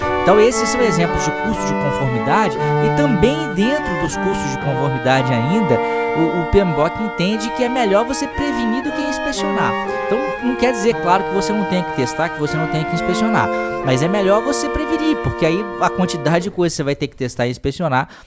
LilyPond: <<
  \new Staff \with { instrumentName = "trumpet" } { \time 4/4 \tempo 4 = 117 d''4 e''4 fis''4 e''4~ | e''4 fis''2 a''4 | g''2 f''2~ | f''2~ f''16 g''4. gis''16~ |
gis''16 ais''4 gis''4 ais''4 gis''8.~ | gis''4~ gis''16 g''2~ g''8.~ | g''16 f''2~ f''8. d''4~ | d''1 | }
  \new Staff \with { instrumentName = "violin" } { \time 4/4 fis'4 a'2 b'4 | a'2. d''8 c''8 | ais'1~ | ais'1~ |
ais'4~ ais'16 dis''4 cis''4 c''8.~ | c''16 ais'2.~ ais'8.~ | ais'4~ ais'16 c''4.~ c''16 ais'4~ | ais'1 | }
  \new Staff \with { instrumentName = "saxophone" } { \time 4/4 d'4 cis'4 d'2 | cis'4 d'2 fis'4 | d'4 dis'4 d'2~ | d'2~ d'16 dis'4.~ dis'16~ |
dis'16 f'4 dis'4 g'4.~ g'16~ | g'16 f'4 dis'2~ dis'8.~ | dis'16 f'2.~ f'8.~ | f'1 | }
  \new Staff \with { instrumentName = "double bass" } { \time 4/4 b4 a8 g8 fis4 g4 | a4 d2 d'4 | g4 dis4 ais2~ | ais2~ ais16 dis'4.~ dis'16~ |
dis'16 d'4 c'4 g4 gis8.~ | gis16 ais4 dis2 dis'8.~ | dis'16 d'4 a4.~ a16 ais4~ | ais1 | }
>>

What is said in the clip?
Então esses são exemplos de custo de conformidade e também dentro dos custos de conformidade ainda o, o PMBOK entende que é melhor você prevenir do que inspecionar. Então não, não quer dizer, claro, que você não tem que testar, que você não tem que inspecionar mas é melhor você prevenir, porque aí a quantidade de coisas que você vai ter que testar e inspecionar